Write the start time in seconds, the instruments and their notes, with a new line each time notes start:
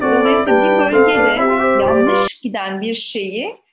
0.00 tuba C4, trombone F#4, horn A4, trumpet D5
0.24 trombone E4
0.45 tuba G3, trombone D4, horn B4, trumpet G5
0.89 tuba A3, trombone C4, horn A4, trumpet F5
1.15 tuba B3, trombone D4
1.36 tuba C4, trombone E4, horn G4, trumpet E5
1.48 trombone F4
1.59 trombone G4, horn C5
1.85 tuba G3, trumpet D5
2.05 trombone F4, horn B4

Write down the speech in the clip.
Dolayısıyla bir bölgede yanlış giden bir şeyi